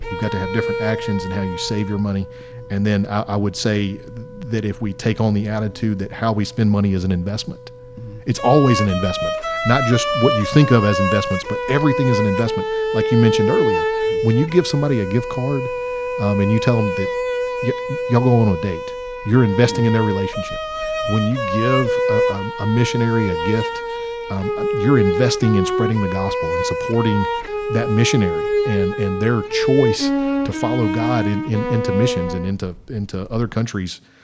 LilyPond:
\new Staff \with { instrumentName = "violin" } { \time 4/4 \tempo 4 = 59 ais'2 b'2~ | b'1~ | b'16 cis''8 dis''8 e''8 d''8 cis''4 b'8.~ | b'16 a'2 b'4.~ b'16~ |
b'2. ais'4 | dis''4 cis''8 b'8 ais'2 | gis'4 fis'8 b'4 ais'8 gis'4~ | gis'4 a'8 cis'8 dis'4 b4 | }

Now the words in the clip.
You've got to have different actions in how you save your money. And then I, I would say that if we take on the attitude that how we spend money is an investment, mm-hmm. It's always an investment, not just what you think of as investments, but everything is an investment. Like you mentioned earlier, when you give somebody a gift card um, and you tell them that y- y'all go on a date, you're investing in their relationship. When you give a, a, a missionary a gift, um, you're investing in spreading the gospel and supporting that missionary and and their choice to follow God in, in into missions and into into other countries,